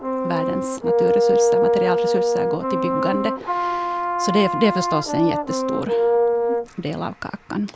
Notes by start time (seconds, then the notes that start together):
0.00 C4
0.80 A#3
2.59 C4
3.46 F4
5.06 D4
5.45 C4
5.84 A#3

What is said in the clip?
världens naturresurser, materialresurser går till byggande. Så det är, det är förstås en jättestor del av kakan.